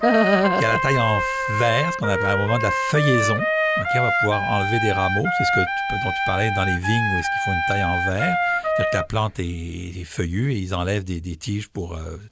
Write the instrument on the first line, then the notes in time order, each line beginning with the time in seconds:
trumpet
0.00 D#5
0.43 C5
2.02 A#4
2.47 C5
2.94 D5
3.38 D#5
3.84 F5
4.31 G5
5.24 F5
5.66 G5
6.82 G#5
7.22 G5
8.18 F5
8.63 D#5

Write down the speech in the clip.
il y a la taille en verre, ce qu'on appelle un moment de la feuillaison. On va pouvoir enlever des rameaux. C'est ce que tu, dont tu parlais dans les vignes où est-ce qu'il faut une taille en verre. C'est-à-dire que la plante est, feuillue et ils enlèvent des, tiges pour euh,